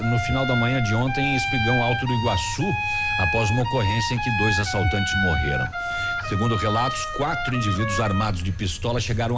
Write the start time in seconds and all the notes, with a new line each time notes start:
0.00 F5
1.06 G5
2.05 A#5
2.60 G#5
3.64 A#5
4.16 G#5
4.65 F#5
5.72 F5
6.22 D#5
7.25 F5
7.52 D#5
7.78 C#5
8.03 D#5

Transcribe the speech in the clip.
no final da manhã de ontem em Espigão Alto do Iguaçu, após uma ocorrência em que dois assaltantes morreram. Segundo relatos, quatro indivíduos armados de pistola chegaram